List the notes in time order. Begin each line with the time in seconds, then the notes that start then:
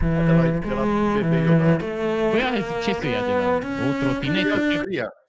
0.01 E3
0.64 G#3
1.21 E3
1.80 A3
2.42 A#3
3.03 B3
3.62 C#4
4.25 D4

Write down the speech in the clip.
ceva de la, de la BB Yoda ăla. Păi aia zic, ce să ia de la ăla? O trotinetă, Ia, ce, ia.